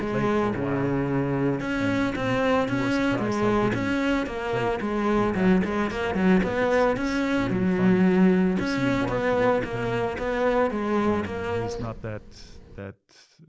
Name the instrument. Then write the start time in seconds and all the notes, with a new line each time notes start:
cello
0.00 G#3
0.55 C#3
1.60 C#4
2.15 C4
2.68 C#4
3.18 G#3
3.74 C#4
4.26 A#3
4.80 G#3
5.34 F#3
5.64 G#3
5.90 A#3
6.14 F#3
6.43 B3
6.96 C#4
7.50 F#3
8.59 C#4
9.08 B3
9.63 A#3
10.18 B3
10.70 G#3
11.25 A#3